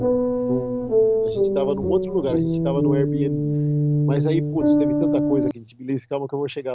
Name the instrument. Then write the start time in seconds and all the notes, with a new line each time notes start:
tuba
0.00 B3
0.89 A3
1.34 G3
1.82 F#3
2.30 E3
2.74 D3
4.60 D4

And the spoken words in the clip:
Num... A gente estava num outro lugar, a gente estava no Airbnb. Mas aí, putz, teve tanta coisa que a gente, beleza, calma que eu vou chegar